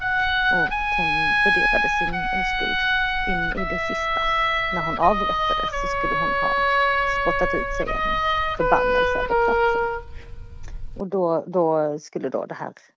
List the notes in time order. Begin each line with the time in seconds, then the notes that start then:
0.00 F#5
0.70 G#5
2.12 F#5
3.56 E5
5.01 D#5
5.71 C#5
7.86 D#5
8.58 B4
9.29 A#4